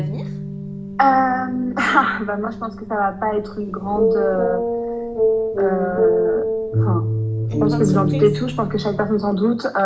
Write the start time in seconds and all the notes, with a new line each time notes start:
0.00 G3
3.95 A3
4.36 A#3
5.15 A3
5.54 G3
5.95 A3
6.72 A2
7.53 D3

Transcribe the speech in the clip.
venir? Euh, bah moi, je pense que ça va pas être une grande. Euh, euh, enfin, je pense que vous en doutez tout. Je pense que chaque personne s'en doute.